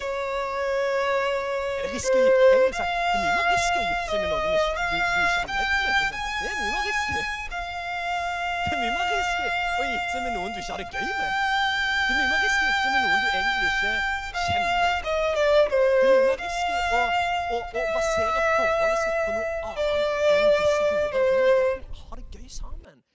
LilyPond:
\new Staff \with { instrumentName = "violin" } { \time 4/4 \tempo 4 = 88 cis''2. c''4 | f''2 dis''4 f''4 | g''4 gis''2 f''4~ | f''1 |
g''1~ | g''4 f''4 dis''8 d''8 c''4 | f''2 e''2~ | e''4 d''2 c''4 | }